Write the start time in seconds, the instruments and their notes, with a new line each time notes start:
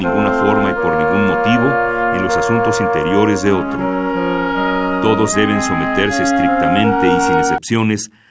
0.00 bassoon A3, clarinet C4, oboe F4, flute C5
0.74 bassoon A#3, clarinet A#3, flute C#5
1.53 bassoon A#2
2.27 bassoon A#3
3.41 bassoon G#3, clarinet C#4
3.76 bassoon F#3, oboe A#4
4.13 bassoon F3
4.53 bassoon F#3, flute D#5
5.31 bassoon G#3, clarinet C4, oboe G#4
6.08 clarinet C#4, bassoon C#4, flute F5
6.45 bassoon C4
6.81 bassoon A#3, oboe A#4, flute F#5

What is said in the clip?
ninguna forma y por ningún motivo en los asuntos interiores de otro. Todos deben someterse estrictamente y sin excepciones